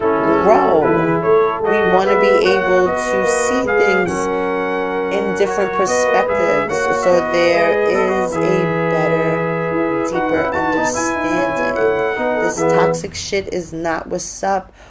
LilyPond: <<
  \new Staff \with { instrumentName = "trumpet" } { \time 4/4 \tempo 4 = 148 a'2 b'4 cis''4 | dis''4 e''4 fis''4 dis''4~ | dis''4 f''4 fis''2~ | fis''4. cis''4 dis''4 e''8~ |
e''8 fis''8. e''16 dis''2~ dis''8~ | dis''8 e''2.~ e''8~ | e''4 fis''4 a''4 gis''4~ | gis''4 fis''2 e''4 | }
  \new Staff \with { instrumentName = "horn" } { \time 4/4 e'4 fis'8 a'4 gis'8 a'4~ | a'4 b'4 cis''4 b'4~ | b'2 ais'2~ | ais'2~ ais'8 b'4.~ |
b'8 cis''4 b'2~ b'8~ | b'1~ | b'1 | cis''2 b'8 a'8 gis'4 | }
  \new Staff \with { instrumentName = "trombone" } { \time 4/4 cis'2 e'2 | fis'4 b4 fis'2~ | fis'4 gis'4 cis'2~ | cis'4. fis'2 gis'8~ |
gis'8 fis'2 gis'4 a'8 | fis'8 gis'2.~ gis'8~ | gis'4 fis'8 e'8 fis'8 dis'8 e'4~ | e'2 dis'4 b4 | }
  \new Staff \with { instrumentName = "tuba" } { \time 4/4 a8 gis8 fis4 e4 a4 | gis8 fis8 gis4 ais4 b4 | ais4 gis4 fis2~ | fis2~ fis8 b8 ais8 gis8~ |
gis8 ais4 b4 gis4 b8~ | b8 e2.~ e8 | e'4 dis'8 cis'8 dis'8 b8 e'8 dis'8 | cis'8 b8 a4 b4 e4 | }
>>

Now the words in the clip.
grow. We want to be able to see things in different perspectives so there is a better, deeper understanding. This toxic shit is not what's up.